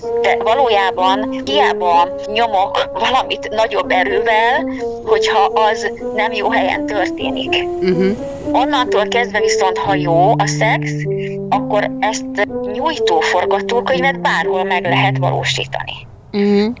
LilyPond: \new Staff \with { instrumentName = "tuba" } { \time 4/4 \tempo 4 = 125 ais2 c'4 gis4 | cis'1 | c'8 ais4 c'8 ais8 a4 ais8~ | ais8 b4 c'8 d'8 e'8 c'8 f'8~ |
f'8 b8 cis'8 d'4 g4 a8~ | a8 d2~ d8 g4 | c'2 b4 a4 | g4 f4 g4 c4 | }